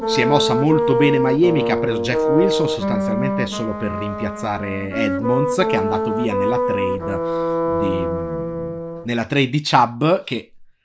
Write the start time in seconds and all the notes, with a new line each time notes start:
0.00 A3
0.67 A#3
1.40 A#2
2.10 D#3
2.79 G3
3.50 G#3
4.88 C#4
5.21 B3
5.58 A3
6.28 B3
6.99 E3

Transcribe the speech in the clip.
Si è mossa molto bene Miami che ha preso Jeff Wilson sostanzialmente solo per rimpiazzare Edmonds che è andato via nella trade di, nella trade di Chubb che